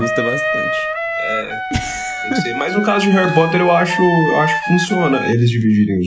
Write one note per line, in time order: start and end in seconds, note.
0.00 0.94 D#5
0.94 1.43 E5
1.49 2.88 F#5
2.88 3.86 G#5
3.88 4.61 A5
4.61 4.86 G#5
4.89 5.12 F#5
5.12 5.33 G#5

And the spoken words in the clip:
custa bastante. Tem que ser. Mas no caso de Harry Potter, eu acho, eu acho que funciona eles dividirem os